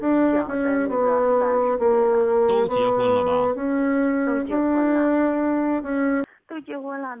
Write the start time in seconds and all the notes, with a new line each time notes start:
0.00 D4
0.47 C#4
0.89 B3
1.79 A#3
2.67 B3
3.55 C#4
4.49 D4
5.82 C#4